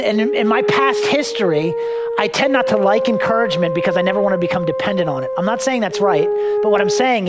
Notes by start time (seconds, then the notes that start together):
0.00 G#4
1.18 A#4
2.35 C5
5.88 G#4